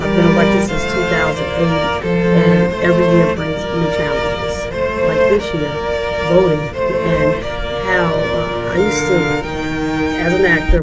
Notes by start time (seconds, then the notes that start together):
0.00 G3 G4 A#4 D5
0.66 A3 F4 C5 F5
1.33 A#3 D5
1.67 A#4
2.01 F3 A4 C5
2.70 A3 C5
3.36 A#3 A#4 D5
4.70 A3 C5
5.37 A#3 A#4 D5
6.72 A3 C5
7.41 A#3 A#4 D5
8.06 A#2
8.76 D3 F5
9.42 D#3 D#4 G5
10.11 D#4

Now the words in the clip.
I've been elected since 2008, and every year brings new challenges. Like this year, voting and how uh, I used to, as an actor,